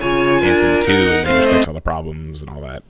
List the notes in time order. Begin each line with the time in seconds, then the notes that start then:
0.00 C#3 F4 C#5 G#5
0.41 D4 A#4
0.84 D#4 F#5
1.24 A3 C4 C5 F5
1.45 D#5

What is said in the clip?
Anthem two, and they just fix all the problems and all that.